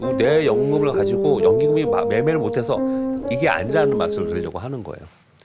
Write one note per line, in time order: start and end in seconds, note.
0.02 0.23 C4
0.23 0.44 A#3
0.44 0.89 G#3
0.92 1.38 G3
1.38 1.83 A3
1.83 2.74 A#3
2.75 3.20 C4
3.22 3.66 C#4
3.66 4.47 G#3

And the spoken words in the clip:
내 연금을 가지고 연기금이 마- 매매를 못해서 이게 아니라는 말씀을 드리려고 하는 거예요.